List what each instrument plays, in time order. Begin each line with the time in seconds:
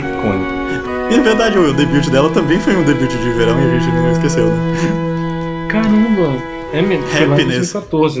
0.00 double bass A#3, viola C#4, violin F#4, trumpet F#5
0.84 viola B3, double bass B3, trumpet D#5
1.68 double bass E3, viola E4, violin B4, trumpet G#5
2.53 double bass E4
3.36 double bass E3
5.84 double bass E4
6.68 double bass D#4, viola F#4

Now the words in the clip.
icônico. E é verdade, o debut dela também foi um debut de verão e a gente não esqueceu, né? Caramba! É mesmo, foi lá em 2014,